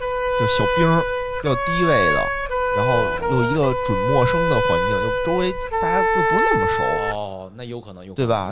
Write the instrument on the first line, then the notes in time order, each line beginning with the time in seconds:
oboe
0.00 B4
1.44 C#5
2.49 B4
3.20 A#4
3.61 B4
5.71 A4